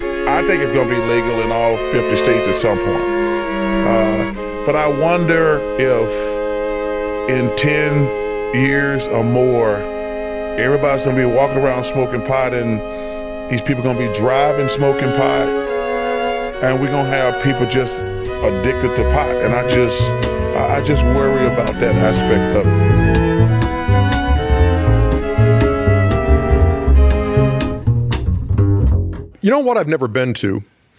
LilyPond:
<<
  \new Staff \with { instrumentName = "violin" } { \time 4/4 \tempo 4 = 69 cis''2 dis''4 cis''4~ | cis''4 c''2.~ | c''2 dis''2~ | dis''1~ |
dis''8 e''8 fis''4 f''4 fis''4~ | fis''4 dis''2. | e''4 fis''4 gis''4 fis''4~ | fis''4 e''2 dis''4 | }
  \new Staff \with { instrumentName = "violin" } { \time 4/4 gis'4 ais'4 c''4 ais'4~ | ais'4 gis'2.~ | gis'1~ | gis'1 |
c''4 cis''2.~ | cis''4 b'2.~ | b'4 a'4 gis'8 a'8 b'4 | a'8 gis'4. g'4 gis'4 | }
  \new Staff \with { instrumentName = "viola" } { \time 4/4 f'2 fis'4 f'4 | e'4 dis'2.~ | dis'2 c'2~ | c'1 |
gis'2. fis'4~ | fis'1 | b4 cis'8 dis'8 e'4. cis'8 | dis'4 gis4 ais4 c'4 | }
  \new Staff \with { instrumentName = "cello" } { \time 4/4 cis'4 ais4 a4 ais8 gis8 | g4 gis2.~ | gis1~ | gis1~ |
gis4 cis'4 b4 ais4~ | ais4 b2 a4 | gis4 fis4 e4 b4 | c'4 cis'4 cis4 gis4 | }
>>